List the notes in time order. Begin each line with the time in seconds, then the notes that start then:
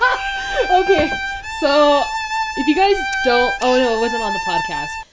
0.00 G5
1.42 A5
2.90 G5
3.58 A5